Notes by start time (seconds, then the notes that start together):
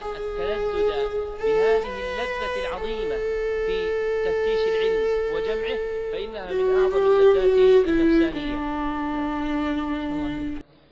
0.01 G#4
1.39 A4
1.83 B4
2.77 A4
6.49 F#4
6.92 G4
7.38 F#4
7.85 E4
8.33 D4